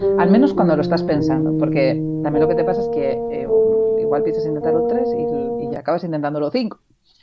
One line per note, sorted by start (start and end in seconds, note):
0.00 0.55 G3
0.55 1.13 F3
1.15 2.31 D#3
2.32 3.46 A#3
3.46 4.60 A3
4.60 5.76 A#3